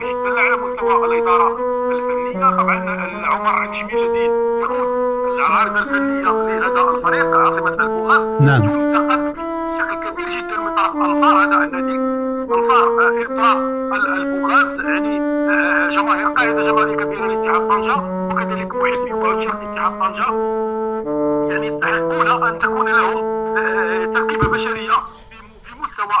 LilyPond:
\new Staff \with { instrumentName = "bassoon" } { \time 4/4 \tempo 4 = 77 b4 ais4 b4 fis4 | gis4 ais4 b4 gis8 cis'8 | a8 b8 e4 a4 d'4 | e'4 f'8 e'8 d'4 c'4 |
ais4 c'4 cis'4 d'4~ | d'4 d4 a4 fis4 | b8 a8 gis4 a4 d4 | e4 a2. | }